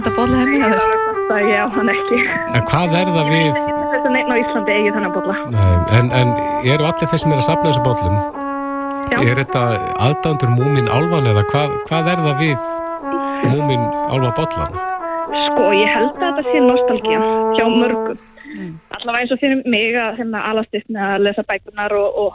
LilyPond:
\new Staff \with { instrumentName = "trombone" } { \time 4/4 \tempo 4 = 106 g'4 a'4 g'8 fis'8 g'4 | e'4 d'2.~ | d'4.~ d'16 e'4 d'4 e'16~ | e'8. d'2 cis'4~ cis'16~ |
cis'8. fis'2 gis'4~ gis'16~ | gis'4 fis'4 e'4 cis'4 | d'4 e'4 fis'8 e'8 d'4~ | d'8 cis'8 b4 a2 | }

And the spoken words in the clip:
þetta bolla heima Ég er alveg sagt að ég á hann ekki. en hvað er það við, Ekki til þess að neina á Íslandi eigi þennan bolla. Nei, en, en eru allir þeir sem er að sapna þessum bollum, Já. er þetta aðdándur múmin álvan eða hvað, hvað er það við múmin álva bollan? Sko, ég held að þetta sé nostalgían hjá mörgum. Mm. Allavega eins og fyrir mig að hérna, alast upp með að lesa bækunar og, og